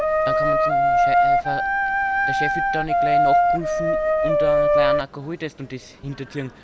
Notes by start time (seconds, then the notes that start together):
0.00 D#5
0.69 F5
1.44 G5
2.87 F5
3.60 D#5
4.29 D5